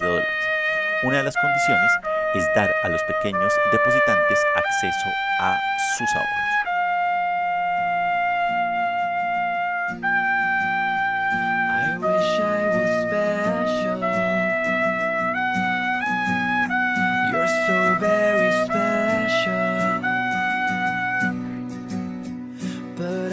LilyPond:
\new Staff \with { instrumentName = "trumpet" } { \time 4/4 \tempo 4 = 90 dis''2 f''4 dis''4~ | dis''4 d''2 g''4~ | g''4 gis''4 f''2~ | f''2. g''4~ |
g''2 dis''2~ | dis''4 e''2 fis''4 | gis''4 fis''4 e''4 dis''4 | e''2 fis''2 | }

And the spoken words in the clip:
de dólares. Una de las condiciones es dar a los pequeños depositantes acceso a sus ahorros. You're so very special. But